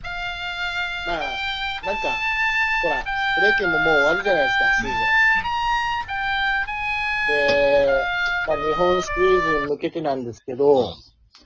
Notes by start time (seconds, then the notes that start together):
0.03 F5
1.20 G5
1.82 A5
3.05 G5
3.63 F5
4.23 G5
4.84 A5
5.43 A#5
6.08 G5
6.66 G#5
7.87 F5
8.49 D#5
9.06 D5